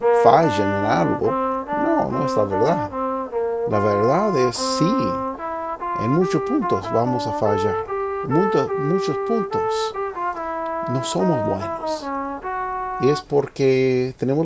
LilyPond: \new Staff \with { instrumentName = "trombone" } { \time 4/4 \tempo 4 = 145 ais4 d'2 c'4 | d'4 c'4 d'4 c'4 | ais4 f'2 c'4~ | c'4 e'4 f'4 g'4 |
f'8 e'8 d'4 a'4 g'4 | a'4 g'2 a'4 | g'8 f'8 e'2 dis'4 | e'8 dis'8 cis'4 fis'2 | }